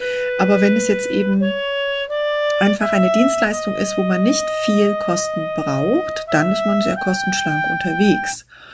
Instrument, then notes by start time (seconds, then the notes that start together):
clarinet
0.00 B4
1.40 C#5
2.08 D5
2.79 E5
3.50 D#5
6.26 E5
6.95 G5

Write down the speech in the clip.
Aber wenn es jetzt eben einfach eine Dienstleistung ist, wo man nicht viel Kosten braucht, dann ist man sehr kostenschlank unterwegs.